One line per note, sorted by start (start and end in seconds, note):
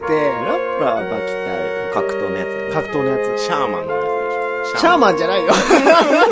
0.00 0.97 A#3
0.00 0.98 F4
0.00 0.46 A#4
0.00 0.95 C#5
0.47 0.95 C5
0.95 1.93 F#3
0.95 2.87 A#4
0.95 2.90 C#5
0.95 1.92 F#5
1.92 2.90 G3
1.92 3.85 D#5
2.87 3.85 G#3
2.87 3.84 G#4
2.87 4.85 C5
3.85 4.81 A3
3.85 5.80 F4
3.85 4.85 F5
4.85 5.80 A#3
4.85 5.80 A#4
4.85 5.80 C#5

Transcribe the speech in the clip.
グて、ラップラーバキってあれ格闘のやつやね。格闘のやつ。シャーマンのやつでしょ。シシャーマンじゃないよ。